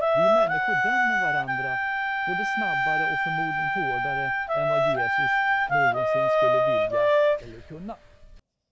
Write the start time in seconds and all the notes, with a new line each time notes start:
0.00 E5
0.48 F#5
1.46 G5
4.48 E5
4.96 G5
5.69 F5
5.93 D#5
6.90 D5